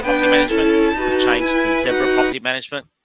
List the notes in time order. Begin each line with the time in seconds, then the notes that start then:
0.00 B3 D4 B4 G5
0.48 C#4 E4 A4 A5
0.93 D#4 F#4 B4
1.38 E4 G#5
1.85 D#4 F#4 F#5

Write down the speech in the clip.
Property Management, we've changed to Zebra Property Management,